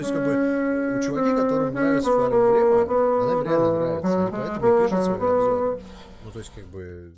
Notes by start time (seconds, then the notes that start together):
0.00 C#4
1.14 C4
1.73 C#4
2.02 B3
2.30 A#3
2.86 B3
3.44 E3
4.02 F#3
4.31 G#3
4.60 A#3
4.90 F#3
5.18 B3